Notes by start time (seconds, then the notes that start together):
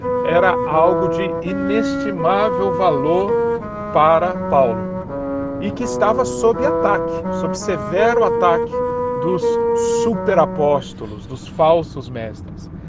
0.00 B3
0.70 E3
1.44 C#4
2.16 B3
3.26 A#3
3.59 G#3
4.32 F#3
5.06 C#3
5.77 B2
6.52 E3
7.22 F#3
7.59 G#3
7.95 A#3
8.69 B3
9.39 A#3
10.10 F#3